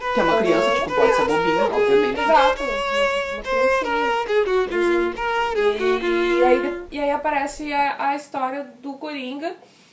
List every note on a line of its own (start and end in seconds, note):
0.00 0.43 B4
0.44 0.87 C#5
0.88 1.27 B4
1.27 1.70 A#4
1.72 2.15 G#4
2.15 2.34 A#4
2.34 2.56 C5
2.56 3.41 C#5
3.44 3.83 C5
3.83 4.26 A#4
4.27 4.46 G#4
4.46 4.67 F#4
4.70 5.13 F4
5.16 5.55 A#4
5.55 5.76 G#4
5.79 6.00 F#4
6.01 6.86 F4